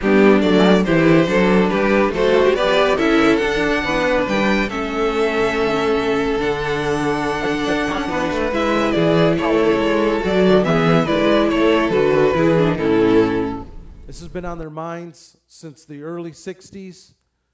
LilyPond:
<<
  \new Staff \with { instrumentName = "violin" } { \time 4/4 \tempo 4 = 141 g'4 d''4 c''2 | b'4 a'8. g'16 d''4 e''4 | fis''2 g''4 e''4~ | e''2. fis''4~ |
fis''1 | e''4 d''4 cis''2 | d''4 e''4 d''4 cis''4 | b'2 a'2 | }
  \new Staff \with { instrumentName = "violin" } { \time 4/4 d'2 g'4 a'4 | g'4 c''4 b'4 a'4~ | a'4 b'2 a'4~ | a'1~ |
a'2. b'4~ | b'4 gis'4 a'2~ | a'4 gis'4 b'4 a'4~ | a'4 gis'4 e'2 | }
  \new Staff \with { instrumentName = "viola" } { \time 4/4 b4 a4 e'4 d'4~ | d'4 fis'4 g'4 e'4 | d'2. cis'4~ | cis'2. d'4~ |
d'1 | e'1 | fis'4 b4 e'2 | fis'4 e'8 d'8 cis'2 | }
  \new Staff \with { instrumentName = "cello" } { \time 4/4 g4 fis4 e4 fis4 | g4 a4 b4 cis'4 | d'4 b4 g4 a4~ | a2. d4~ |
d2 d'8 cis'8 b8 a8 | gis4 e4 a4 gis4 | fis4 e4 gis4 a4 | d4 e4 a,2 | }
>>